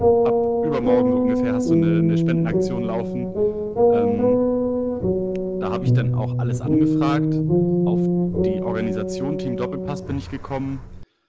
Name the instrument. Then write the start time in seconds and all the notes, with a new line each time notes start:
tuba
0.00 A#3
0.84 B3
1.65 E3
2.52 F#3
3.34 G#3
3.76 A#3
4.18 B3
5.02 F#3
5.84 B2
6.65 D#3
7.48 F3
8.36 F#3